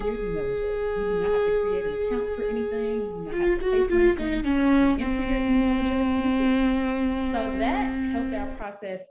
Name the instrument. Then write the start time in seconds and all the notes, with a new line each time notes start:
viola
0.00 G#4
3.32 F4
3.61 F#4
3.89 F4
4.18 D#4
4.43 C#4
4.98 C4